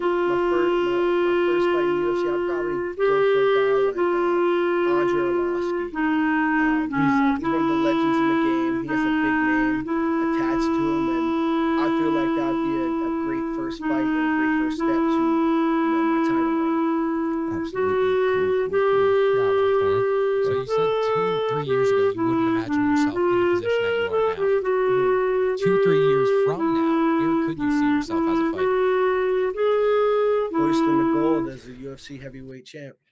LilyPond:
\new Staff \with { instrumentName = "clarinet" } { \time 4/4 \tempo 4 = 61 f'2. g'4 | f'2 dis'4 cis'8 e'8~ | e'4 dis'4 e'2~ | e'2 dis'4 e'4~ |
e'2 fis'4 g'4~ | g'4 a'4 g'8 e'8 d'8 f'8 | ais'8 a'16 g'16 fis'4 g'4 e'4 | d'8 e'8 fis'4 gis'4 e'4 | }